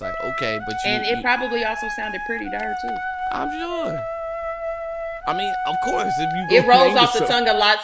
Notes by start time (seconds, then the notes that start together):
0.01 E5
0.59 F#5
1.22 G#5
2.43 F#5
3.68 E5
5.20 F#5
6.41 G#5
7.05 F#5